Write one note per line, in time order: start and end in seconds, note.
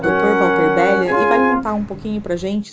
0.00 1.09 F#3
0.00 1.09 C#4
0.00 1.06 A#4
0.00 1.06 F#5
1.06 1.34 C#4
1.06 1.63 F4
1.06 1.59 G#4
1.06 1.59 G#5
1.34 1.60 C4